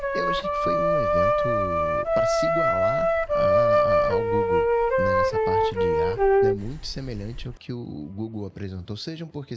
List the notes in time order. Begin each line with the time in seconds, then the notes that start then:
0.00 C#5
0.42 D5
2.04 E5
3.28 D5
4.09 A#4
4.90 C5
5.31 A4
5.75 A#4
6.16 G4